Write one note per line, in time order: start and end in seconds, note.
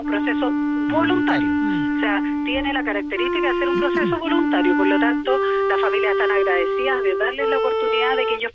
0.00 3.13 D4
3.13 4.19 F4
4.23 5.24 D4
5.24 7.34 G4
7.36 8.40 A4